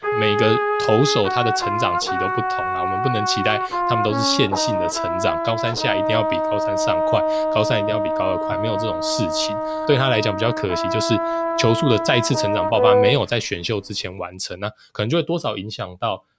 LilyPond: \new Staff \with { instrumentName = "trombone" } { \time 4/4 \tempo 4 = 146 gis'2. fis'4 | f'4 fis'2.~ | fis'4 f'4 cis'4 dis'4 | e'2 dis'2~ |
dis'1~ | dis'1~ | dis'2 e'2~ | e'2 dis'4 b4 | }